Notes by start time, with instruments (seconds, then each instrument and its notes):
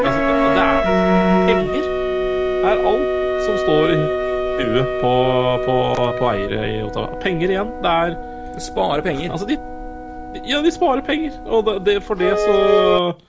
0.00 viola C#4, flute C#5, clarinet E5
0.06 cello A#3
0.83 cello F#3, viola F#4, flute A#4
1.62 cello B3, flute B4, clarinet D#5
6.30 viola D#4
6.49 clarinet F#5
12.18 viola G#4, clarinet D#5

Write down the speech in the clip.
Altså, det, det er penger. Er alt som står i huet på, på, på eiere i Ottawa. Penger igjen. Det er Spare penger. Altså, de, de Ja, de sparer penger. Og det, det, for det så